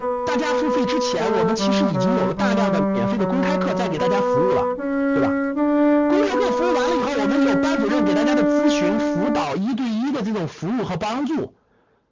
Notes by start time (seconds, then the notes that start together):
0.00 B3
1.18 A3
1.58 G3
1.92 F#3
2.37 G3
3.17 F#3
3.96 B3
4.77 C#4
5.54 D4
6.29 B3
7.09 C#4
7.87 D4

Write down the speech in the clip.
大家付费之前，我们其实已经有了大量的免费的公开课在给大家服务了，对吧？公开课服务完了以后，我们有班主任给大家的咨询辅导、一对一的这种服务和帮助，